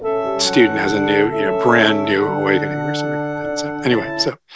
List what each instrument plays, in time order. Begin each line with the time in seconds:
0.00 tuba A3, horn C#4, saxophone A4, clarinet E5
0.24 tuba G3
0.42 tuba F#3, clarinet F#5
0.64 tuba E3
0.87 tuba D3, horn D4
1.28 tuba A3, horn C#4, clarinet E5
2.14 tuba D3, horn D4, clarinet F#5
3.44 tuba D4
3.87 tuba C#4, horn E4, clarinet A5